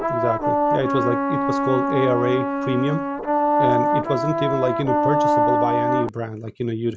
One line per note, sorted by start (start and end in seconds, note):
0.00 0.41 E4
0.41 0.80 D4
0.80 3.23 C#4
3.24 4.04 D4
4.04 4.85 E4
4.85 6.06 D4